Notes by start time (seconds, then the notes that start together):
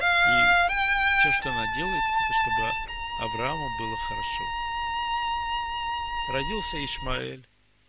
0.00 F5
0.68 G5
1.42 A5
2.88 A#5